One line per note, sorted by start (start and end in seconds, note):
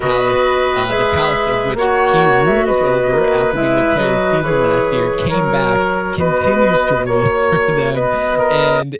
0.00 0.87 B3
0.00 0.88 F#4
0.00 1.76 B4
0.00 0.87 D#5
0.87 1.74 G#3
0.87 1.76 G#4
0.87 1.76 E5
1.74 2.62 A#3
1.74 3.53 F#4
1.74 2.65 C#5
1.74 2.44 F#5
2.45 2.65 E5
2.65 3.10 B3
2.65 5.29 B4
2.65 3.53 D#5
3.10 3.54 A#3
3.53 3.97 G#3
3.53 3.97 E4
3.53 3.97 E5
3.97 4.40 F#3
3.97 4.42 F#4
3.97 4.42 D#5
4.40 5.29 E3
4.40 5.31 G#4
4.40 6.17 C#5
5.29 6.17 F#3
5.29 8.82 F#4
5.29 6.17 A#4
6.17 7.06 B3
6.17 7.05 B4
6.17 7.06 D#5
7.05 7.93 A#3
7.05 7.94 C#5
7.93 8.81 B3
7.93 8.38 B4
7.93 8.82 D#5
8.38 8.82 A#4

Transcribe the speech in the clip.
Palace, uh, the Palace of which he rules over after being their player of the season last year, came back, continues to rule over them. And